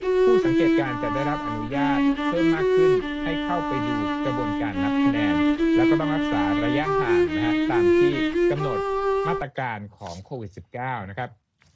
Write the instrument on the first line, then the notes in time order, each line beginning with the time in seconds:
viola
0.02 F#4
0.42 E4
0.84 D4
1.72 C#4
2.16 D4
2.36 E4
2.57 F#4
3.01 D4
4.73 C#4
5.13 D4
5.58 E4
6.00 D4
6.84 G4
7.06 F4
7.27 D#4
7.71 F4
8.12 D#4
8.33 F4
8.58 G4